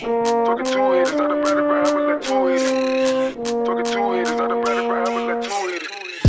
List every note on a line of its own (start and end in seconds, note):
0.02 0.57 A#3
0.57 1.10 C4
1.10 2.21 D4
2.22 3.33 C4
3.35 5.53 A#3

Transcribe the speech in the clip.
Talking two hitters, I done batted by having like two hitters. Talking two hitters, I done batted by having like two hitters.